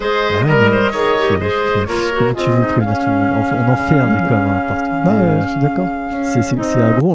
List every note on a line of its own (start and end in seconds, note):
0.00 0.47 G#3
0.00 0.44 G#4
0.00 0.45 C5
0.00 1.85 D#5
0.47 0.92 G3
0.47 0.70 A#4
0.47 0.94 A#4
0.72 0.91 C5
0.91 1.39 D#3
0.91 1.17 G#4
0.91 1.38 C#5
1.18 1.40 G4
1.40 1.86 G#3
1.40 1.87 G#4
1.40 1.87 C5
1.85 2.33 A#3
1.85 2.11 F4
1.85 2.33 A#4
1.85 2.32 C#5
2.11 2.34 F#4
2.33 2.83 C4
2.33 2.57 F4
2.33 7.00 G#4
2.33 2.79 D#5
2.58 2.80 D#4
2.79 6.54 C#4
2.79 3.75 C#4
2.79 6.54 F5
3.75 6.10 C#3
6.10 6.57 C#4
6.54 7.00 C4
6.54 7.00 D#4
6.54 7.00 D#5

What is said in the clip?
Bah ouais, mais pff, je- je- comment tu veux prévenir tout le monde? On en fait un Non, des mais- coms hein, partout. Non, mais, ouais, euh, je suis d'accord. c'est- un gros.